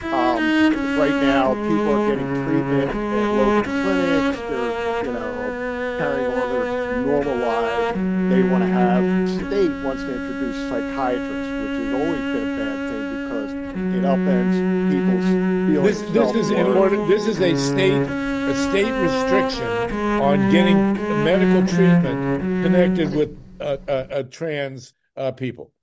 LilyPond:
\new Staff \with { instrumentName = "cello" } { \time 4/4 \tempo 4 = 83 e'8 dis'8 cis'4 gis4 cis4 | gis4 cis'4 ais4 b4~ | b2 ais4 fis4~ | fis4 cis'2.~ |
cis'2. fis4~ | fis2 gis2 | cis4 cis'4 c'4 ais8 gis8 | g4 gis8 fis8 f8 cis8 fis4 | }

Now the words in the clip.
Um, right now, people are getting treatment at local clinics. They're you know carrying on their normal lives. They want to have state wants to introduce psychiatrists, which has always been a bad thing because it upends people's feelings. This, this is in order. This is a state a state restriction on getting medical treatment connected with uh, uh, uh, trans uh, people.